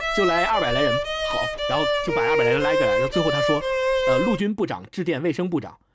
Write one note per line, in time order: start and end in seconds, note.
0.00 0.52 E5
0.53 1.04 D5
1.04 1.56 D#5
1.58 2.07 D5
2.07 2.58 A#4
2.58 3.10 C5
3.11 3.60 D5
3.60 4.38 C5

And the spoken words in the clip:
就来二百来人，好，然后就把二百来人拉过来，然后最后他说，呃，陆军部长致电卫生部长，